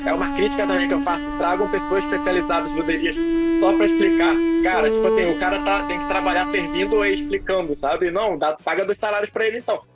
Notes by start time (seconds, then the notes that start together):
0.00 C#4
1.07 D4
3.15 E4
4.72 A3
5.26 D4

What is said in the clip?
É uma crítica também que eu faço. Tragam pessoas especializadas em loterias só para explicar. Cara, tipo assim, o cara tá, tem que trabalhar servindo e explicando, sabe? Não, dá, paga dois salários para ele, então.